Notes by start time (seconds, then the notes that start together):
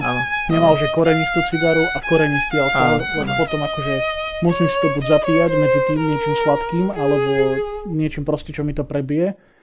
0.00 G#5
0.49 D#5
1.04 F5
1.51 F#5
2.02 G#5
2.50 F5
2.99 F#5
3.26 F5
3.46 D#5
4.49 C#5
5.01 D#5
5.23 C#5
5.47 C5
5.95 A#4
6.93 G#4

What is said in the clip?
áno, nemal, áno. že korenistú cigaru a korenistý alkohol, áno, lebo áno. potom akože musím si to buď zapíjať medzi tým niečím sladkým, alebo niečím proste, čo mi to prebije,